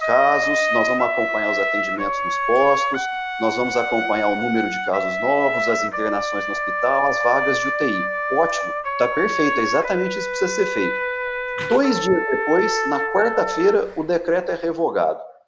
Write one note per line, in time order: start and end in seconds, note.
0.00 0.98 D#5
0.99 1.97 E5
1.98 2.93 C#5
2.93 4.90 F#5
4.92 5.91 E5
5.92 8.84 D5
8.84 9.82 C#5
9.83 11.80 B4
11.83 13.79 A4